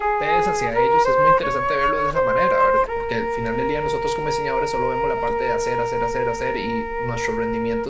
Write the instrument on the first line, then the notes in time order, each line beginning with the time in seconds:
flute
0.00 G#4
0.74 A#4
1.04 C5
1.41 C#5
2.14 C5
2.87 A#4